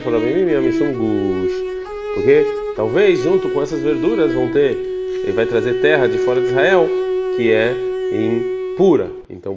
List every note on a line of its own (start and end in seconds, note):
0.00 0.46 D#4
0.47 0.93 E4
0.93 1.85 F#4
1.85 2.75 G#4
2.75 3.68 F#4
3.69 4.59 E4
4.59 9.21 F#4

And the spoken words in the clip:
Falaram, Mishum Gush. Porque talvez junto com essas verduras vão ter, ele vai trazer terra de fora de Israel que é impura. Então